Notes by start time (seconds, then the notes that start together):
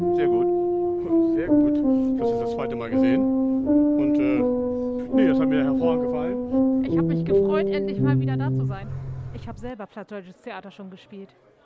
0.00 F4
1.08 E4
1.48 D4
1.83 C4
2.19 A#3
2.91 C4
3.65 D4
4.36 B3
5.11 C4
5.79 B3
6.51 C4
6.89 E3
7.27 G3
7.97 C3